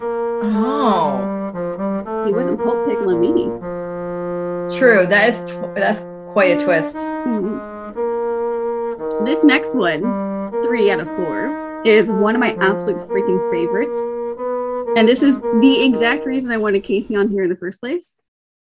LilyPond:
\new Staff \with { instrumentName = "bassoon" } { \time 4/4 \tempo 4 = 117 ais4 a4 g4 f8 g8 | a8 f8 ais4 ais,4 f4~ | f1~ | f8 d'4 dis'4 gis4 ais8~ |
ais4. dis2 g8~ | g8 ais4 dis'2 a8~ | a8 f4 ais2~ ais8 | b4 ais8 gis8 ais4 dis4 | }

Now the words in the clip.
Oh, he wasn't Pope Piccolomini. true. That is tw- that's quite a twist. Mhm. This next one, three out of four, is one of my absolute freaking favorites. And this is the exact reason I wanted Casey on here in the first place.